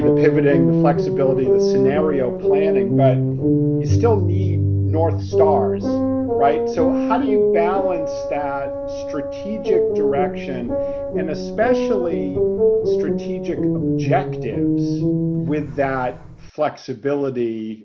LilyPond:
\new Staff \with { instrumentName = "tuba" } { \time 4/4 \tempo 4 = 124 d4 e4 fis4 g4 | fis4 g4 c4 d4 | g,2. g4 | c'4 ais4 c'4 gis4 |
cis'1 | a8 gis8 fis4 cis'4 fis4 | b4 fis8 g8 a8 g8 fis4 | e8 d8 cis4 dis4 e4 | }